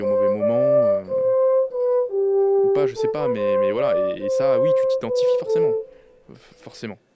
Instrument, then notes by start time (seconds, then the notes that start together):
horn
0.00 C5
0.39 D5
1.07 C5
1.71 B4
2.09 G4
2.95 A4
3.17 B4
3.36 C5
3.76 D5
4.20 C5
5.06 B4
5.45 A4